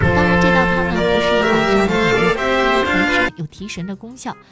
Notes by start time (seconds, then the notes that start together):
0.00 F3 F4 A4 C5
0.93 A#3 A#4 D5
1.40 A3 G4 E5
1.65 G3
1.88 A3 A4 C5 F5
2.15 A#3 D5
2.35 C4 G4 C5 E5
2.85 D4 F4 F5
3.07 B4